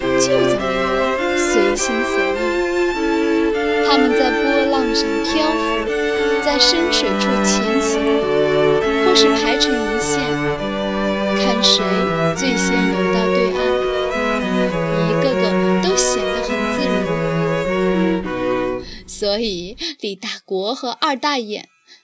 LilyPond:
<<
  \new Staff \with { instrumentName = "violin" } { \time 4/4 \tempo 4 = 102 c''8 d''8 e''4 f''4 g''4 | a''2 f''4 g''4 | a''2 fis''2 | e''4. d''4. e''4 |
fis''2 d''2 | e''4 fis''4 cis''4 dis''4 | e''8 dis''8 cis''2 dis''4 | e''8 dis''8 cis''2 b'4 | }
  \new Staff \with { instrumentName = "violin" } { \time 4/4 g'4 c''4. b'8 c''4~ | c''4 a'2.~ | a'4 cis''4 a'4 b'4~ | b'4 a'2.~ |
a'2 b'2~ | b'4 ais'2 b'4~ | b'2 ais'4 b'4~ | b'2 ais'4 fis'4 | }
  \new Staff \with { instrumentName = "viola" } { \time 4/4 e'8 f'8 g'4 f'4 g'4 | f'4 e'4 d'4 e'4~ | e'2 d'2~ | d'4 cis'4 fis'4 cis'4 |
d'2. g'4~ | g'4 cis'4 fis'2 | b4 gis'4 fis'2 | b4 gis'4 fis'8 e'8 dis'4 | }
  \new Staff \with { instrumentName = "cello" } { \time 4/4 c4 c'4 d'4 e'4 | f'4 cis'4 d'2 | cis'4 a4 d'8 cis'8 b8 a8 | g4 a4 d4 a4 |
d'4 d4 g2 | fis8 e8 fis2 b8 ais8 | gis8 fis8 e4 fis4 b8 ais8 | gis8 fis8 e4 fis4 b,4 | }
>>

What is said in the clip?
就怎么游，随心所欲。他们在波浪上漂浮，在深水处前行，或是排成一线，看谁最先游到对岸。一个个都显得很自如，所以李大国和二大眼